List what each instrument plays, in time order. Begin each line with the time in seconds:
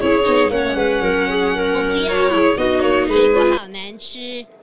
0.00 tuba C#4, viola E4, clarinet G#4, violin C#5
0.23 tuba B3, viola D#4
0.49 tuba A#3, viola C#4, clarinet C#5, violin F#5
0.75 tuba G#3, clarinet B4
1.00 tuba F#3, clarinet A#4
1.29 clarinet G#4
1.54 clarinet A#4
2.07 viola F#4, violin C#5
2.30 viola E4, clarinet G#4
2.57 tuba B3, viola D#4, clarinet F#4, violin D#5
2.80 tuba A#3, violin C#5
3.07 tuba G#3, clarinet G#4, violin B4
3.34 viola F4